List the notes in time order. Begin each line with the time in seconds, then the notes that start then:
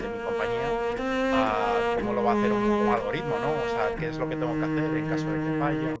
0.00 A#3
0.97 C4
1.47 A#3
2.01 G#3
2.97 A#3
3.98 D#3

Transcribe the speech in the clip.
de mi compañía, a cómo lo va a hacer un, algoritmo, ¿no? O sea, qué es lo que tengo que hacer en caso de que falle, en